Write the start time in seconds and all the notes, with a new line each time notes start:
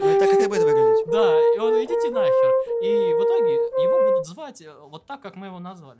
0.00 G4
0.53 A4
1.08 A#4
1.59 A4
1.88 A#4
2.12 C5
2.66 A#4
3.71 C5